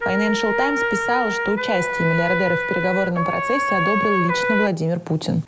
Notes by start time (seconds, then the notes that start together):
0.00 A#4
1.56 B4
3.15 C#5
4.29 B4